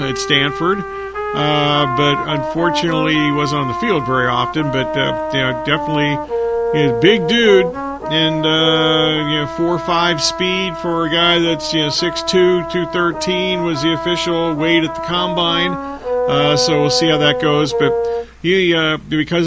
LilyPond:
\new Staff \with { instrumentName = "trombone" } { \time 4/4 \tempo 4 = 105 g'2 gis'4 f'4 | dis'8 d'8 c'8 f'2~ f'8 | dis'2 d'4 ais4~ | ais4 b8 cis'8 dis'4 b4 |
e'1 | dis'4 e'2 dis'4 | e'4. dis'8 e'8 dis'8 cis'4 | b2. ais4 | }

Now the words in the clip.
at Stanford, uh, but unfortunately, he wasn't on the field very often. But uh, you know, definitely, you know, big dude and uh, you know four five speed for a guy that's you know six two two thirteen was the official weight at the combine. Uh, so we'll see how that goes, but he uh, because